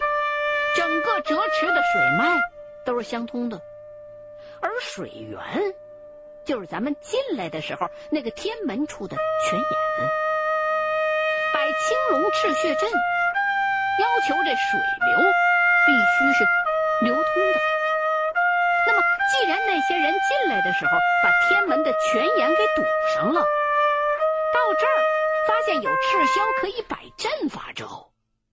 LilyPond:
\new Staff \with { instrumentName = "trumpet" } { \time 4/4 \tempo 4 = 72 d''4. dis''8 f''4 d''4~ | d''1~ | d''2. dis''4~ | dis''2.~ dis''8 f''8 |
g''2 f''2 | dis''2 f''4 g''4~ | g''4 f''4 dis''2 | d''4 dis''2 c''4 | }